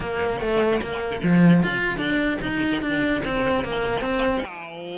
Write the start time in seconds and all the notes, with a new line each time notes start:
0.00 A#3
0.40 A3
0.81 A#3
1.22 F3
1.63 F4
1.97 D4
2.41 D#4
2.82 D4
3.25 C4
3.64 A#3
4.00 C4